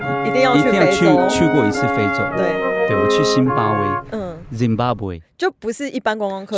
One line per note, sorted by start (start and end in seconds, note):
0.00 0.58 C#3
0.00 1.16 C#4
0.00 2.31 G#4
0.00 1.14 F5
0.61 1.15 C#4
1.15 1.72 C4
1.15 1.74 D#4
1.15 1.73 F#5
1.74 2.31 C#4
1.74 2.59 C#4
1.74 2.31 F5
2.31 2.90 F#3
2.31 2.87 A#4
2.31 3.45 D#5
2.59 2.73 C4
2.76 2.87 A#3
2.87 3.44 G#3
2.87 3.44 C4
2.87 4.01 G#4
3.44 4.01 C#3
3.44 4.04 F4
3.44 4.03 C#5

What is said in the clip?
一定要去非洲，去过一次非洲。对，对我去辛巴威，嗯，Zimbabwe，就不是一般观光客。